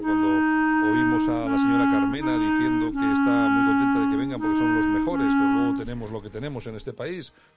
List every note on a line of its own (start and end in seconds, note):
0.00 1.41 D#4
1.41 2.15 C#4
2.18 2.91 D#4
2.91 4.37 C#4
4.37 5.09 D#4
5.09 5.82 C#4